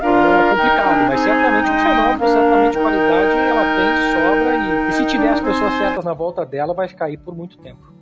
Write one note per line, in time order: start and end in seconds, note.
0.00 0.56 D4
0.00 0.56 F4
0.00 1.10 A#4
0.00 0.54 F5
0.56 0.83 D#4
0.56 1.10 D#4
0.56 1.08 G5
0.85 1.10 D4
1.08 1.64 C4
1.08 2.19 D#4
1.08 1.63 G#4
1.08 1.62 G#5
1.62 2.19 G#3
1.62 2.17 D#5
1.62 2.16 G5
2.18 2.72 A#3
2.18 2.74 D4
2.18 5.44 A#4
2.18 2.72 F5
2.72 4.88 D#3
2.72 5.97 D#4
2.72 5.42 G5
4.89 5.15 D#4
5.15 5.41 D4
5.41 5.95 C4
5.41 5.97 C5
5.41 5.96 G#5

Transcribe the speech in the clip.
Então é complicado, mas certamente um fenômeno, certamente qualidade ela tem de sobra e, e se tiver as pessoas certas na volta dela, vai ficar aí por muito tempo.